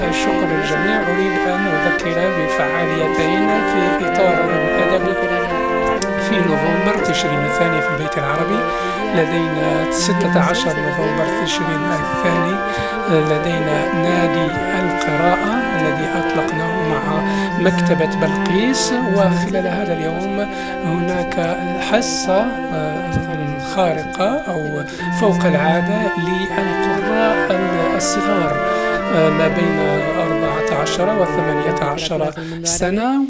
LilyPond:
<<
  \new Staff \with { instrumentName = "trumpet" } { \time 4/4 \tempo 4 = 60 c''4. d''8 dis''4 c''4 | f''8 dis''8 d''8 c''8 d''8 dis''8 f''4 | g''2 a''2~ | a''8 g''2 f''4 g''8~ |
g''8 a''2. g''8~ | g''1~ | g''4 a''2 g''8 f''8~ | f''4 e''2 d''4 | }
  \new Staff \with { instrumentName = "flute" } { \time 4/4 g'2 c''4 g'4 | f'2 ais'4 c''4 | d''4 c''2~ c''8 d''8~ | d''4. c''4 a'4 c''8~ |
c''1~ | c''1~ | c''2. b'8 cis''8 | d''4. cis''16 b'16 cis''4 a'4 | }
  \new Staff \with { instrumentName = "cello" } { \time 4/4 dis'8 f'8 g'8 f'8 g'4 dis'8 d'8 | c'4 ais8 c'8 g'4 f'4~ | f'4 e'4 f'2~ | f'4. e'4 f'4 e'8~ |
e'8 f'2. e'8~ | e'1~ | e'4 f'4. g'8 f'8 e'8 | d'8 f'8 ais'8 g'8 e'8 a'16 g'16 fis'4 | }
  \new Staff \with { instrumentName = "cello" } { \time 4/4 c'8 d'8 dis'8 d'8 c'4. ais8 | a4 ais8 a8 g4 a4 | ais4 c'4 f8 f'8 e'8 d'8 | c'8 ais4 c'4 d'4 c'8 |
ais8 a8 g8 f8 g8 a8 f8 c'8~ | c'1~ | c'4 f4 f'8 e'8 d'8 c'8 | ais8 a8 g4 a4 d4 | }
>>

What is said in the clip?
شكر الجميع أريد أن أذكر بفعاليتين في إطار الأدب في نوفمبر تشرين الثاني في البيت العربي لدينا 16 نوفمبر تشرين الثاني لدينا نادي القراءة الذي أطلقناه مع مكتبة بلقيس وخلال هذا اليوم هناك حصة آه، خارقة أو فوق العادة للقراء الصغار آه، ما بين 14 و 18 سنة